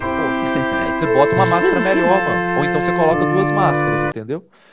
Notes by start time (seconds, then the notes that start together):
0.00 C4 E4 G4 C5
1.02 A3 A4
2.04 F3 F4
3.11 D3 D5
3.64 B4